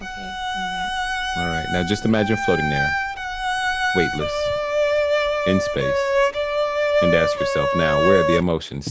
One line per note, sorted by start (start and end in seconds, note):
0.00 2.11 F#5
2.15 3.15 G5
3.15 4.19 F#5
4.19 5.77 D5
5.80 6.33 C#5
6.33 7.37 D5
7.37 8.42 C#5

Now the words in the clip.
Okay. I'm there. All right. Now just imagine floating there, weightless, in space, and ask yourself now, where are the emotions?